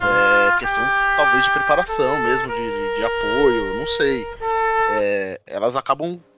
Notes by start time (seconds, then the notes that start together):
0.00 F4
0.62 G4
1.88 A4
2.48 A#4
4.40 A4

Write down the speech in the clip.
É questão, talvez, de preparação mesmo, de, de, de apoio, não sei. É, elas acabam